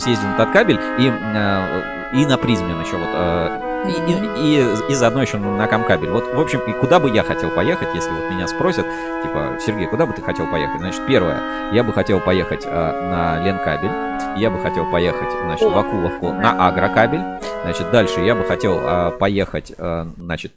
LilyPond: <<
  \new Staff \with { instrumentName = "flute" } { \time 4/4 \tempo 4 = 100 gis'4 dis''4 e''2~ | e''4 fis''4. e''4.~ | e''4 fis''4 dis''2 | gis''1~ |
gis''4 a''4 gis''2~ | gis''4 f''2 fis''4 | a''4 gis''2 fis''4~ | fis''4 e''2 dis''4 | }
  \new Staff \with { instrumentName = "oboe" } { \time 4/4 dis'4 gis'2. | cis''2 b'2~ | b'4 cis''4 b'2~ | b'1~ |
b'4 cis''4 dis''2 | c''4 cis''2.~ | cis''4 d''4 cis''8 b'8 ais'4~ | ais'4 b'4 cis''4 b'4 | }
  \new Staff \with { instrumentName = "clarinet" } { \time 4/4 c'4 dis'4 cis'4. e'8~ | e'2 dis'4 gis'4~ | gis'4 fis'2. | e'1~ |
e'2 dis'2 | gis'2. cis'4 | fis'2 f'4 cis'4~ | cis'4 gis'4 fis'2 | }
  \new Staff \with { instrumentName = "bassoon" } { \time 4/4 gis4 c'4 cis'4. b8 | a8 gis8 a4 b4 e4~ | e4 ais4 b4 b,4 | e2. e'4 |
dis'4 cis'4 c'2 | gis4 cis'2 a8 gis8 | fis4 b4 cis'4 fis4~ | fis4 gis4 ais4 b4 | }
>>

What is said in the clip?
съездил на таткабель и, э, и на призмен еще вот. э, И, и- и- и заодно еще на, камкабель. Вот, в общем, и куда бы я хотел поехать, если вот меня спросят, типа, Сергей, куда бы ты хотел поехать? Значит, первое, я бы хотел поехать э, на Ленкабель. Я бы хотел поехать, значит, О, в Акуловку да. на Агрокабель. Значит, дальше я бы хотел а, поехать, а, значит,